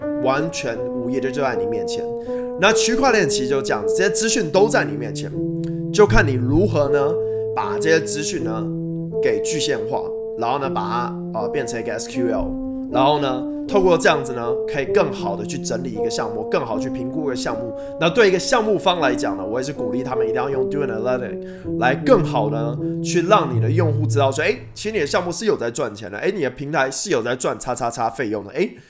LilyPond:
\new Staff \with { instrumentName = "tuba" } { \time 4/4 \tempo 4 = 79 d'8 cis'8 b4 ais4 b8 a8 | gis4 a4 d4 e4 | a,4 a4 gis4 e4 | a2 f4 ais4 |
c'4 d'4 c'8 ais8 a8 g8 | f4 ais4 c'4 cis'4~ | cis'4 d'8 cis'8 b8 a8 g4 | fis8 e8 d4 e4 a,4 | }